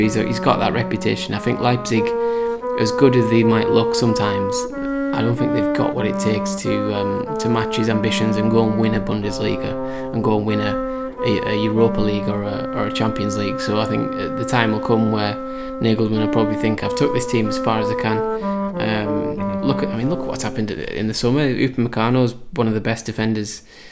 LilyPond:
\new Staff \with { instrumentName = "bassoon" } { \time 4/4 \tempo 4 = 93 fis2 gis4 ais4 | b4~ b16 ais4 b4 cis'8.~ | cis'16 d'4 g4 c'8 b8 a8.~ | a16 g2 c4.~ c16~ |
c16 c'4 b4 g4 c'8.~ | c'1~ | c'4 d'4 b4 c'8 b8 | a8 g8 f8 d8 g4 c4 | }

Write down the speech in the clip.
He's he's got that reputation. I think Leipzig, as good as they might look sometimes, I don't think they've got what it takes to um, to match his ambitions and go and win a Bundesliga and go and win a, a, a Europa League or a or a Champions League. So I think uh, the time will come where Nagelsmann will probably think I've took this team as far as I can um, mm-hmm. Look, I mean, look what's happened in the summer. Upamecano is one of the best defenders,